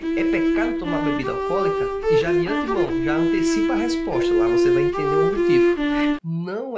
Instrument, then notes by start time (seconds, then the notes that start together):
viola
0.02 E4
0.84 D4
1.22 G4
2.02 A4
2.25 F4
2.47 D4
2.67 G4
2.75 F4
2.88 E4
4.12 F4
4.93 G4
5.36 F4
5.76 D4